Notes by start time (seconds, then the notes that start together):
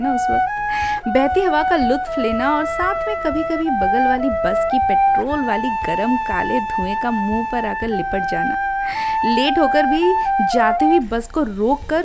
0.00 F#5
0.46 G#5
1.02 F#5
2.06 E5
3.65 G5
4.18 E5
4.70 G5
5.28 A5
7.90 G5
8.93 A5
9.45 G5
10.00 A5
10.24 G5
10.50 F5
10.77 G5